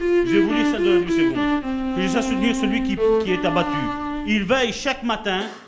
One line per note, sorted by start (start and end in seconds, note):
0.00 0.26 F4
0.26 0.49 E4
0.49 0.76 D4
0.78 1.05 F4
1.08 1.34 E4
1.34 1.61 D4
1.61 2.97 C4
2.97 3.25 A3
3.27 4.37 D4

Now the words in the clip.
je vais vous lire celle de la 8 secondes. Que je sache soutenir celui qui, qui est abattu. Il veille chaque matin,